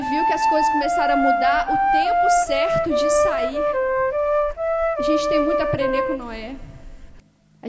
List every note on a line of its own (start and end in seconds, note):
0.00 0.82 A5
0.82 1.65 F5
1.65 2.04 G5
2.04 2.45 F5
2.46 2.87 E5
2.89 3.30 D5
3.30 3.51 E5
3.52 3.73 D5
3.73 4.11 C5
4.11 4.53 D5
4.56 4.95 E5
4.95 5.78 D5
5.78 6.20 C5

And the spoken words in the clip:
viu que as coisas começaram a mudar, o tempo certo de sair. A gente tem muito a aprender com Noé. A